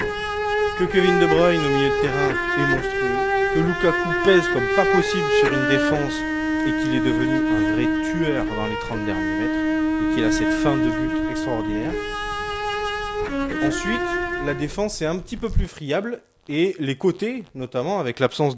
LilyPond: \new Staff \with { instrumentName = "cello" } { \time 4/4 \tempo 4 = 131 gis'2 g'4 gis'4~ | gis'8 g'8 f'4 g'2 | f'2 g'4 gis'4 | d'4 dis'2.~ |
dis'2~ dis'8 ais'4 dis'8~ | dis'1~ | dis'2 gis'2~ | gis'4 cis'8 dis'8 f'2 | }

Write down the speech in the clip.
Que Kevin De Bruyne au milieu de terrain est monstrueux. Que Lukaku pèse comme pas possible sur une défense et qu'il est devenu un vrai tueur dans les 30 derniers mètres et qu'il a cette fin de but extraordinaire. Ensuite, la défense est un petit peu plus friable et les côtés, notamment avec l'absence